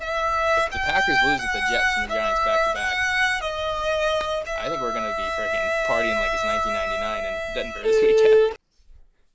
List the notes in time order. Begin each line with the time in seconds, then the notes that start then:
0.00 E5
0.71 G5
1.38 F#5
2.09 E5
2.75 F#5
3.40 D#5
4.46 E5
7.83 A4